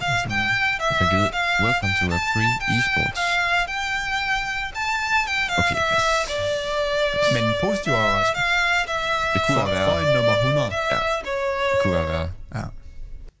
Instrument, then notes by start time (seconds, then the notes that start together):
violin
0.00 F5
0.29 G5
0.79 E5
1.32 F5
1.82 G5
2.10 A5
2.60 G5
3.15 F5
3.67 G5
4.74 A5
5.26 G5
5.49 F5
5.73 E5
6.28 D5
7.85 E5
8.34 F5
8.86 E5
9.65 D5
10.70 E5
11.24 C#5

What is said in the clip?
eller sådan noget der. Man kan vide, welcome to Web3 esports. Okay, pas. pas. Men positivt overrasket. det kunne For, være for en nummer 100. Ja, det kunne være værre. Ja.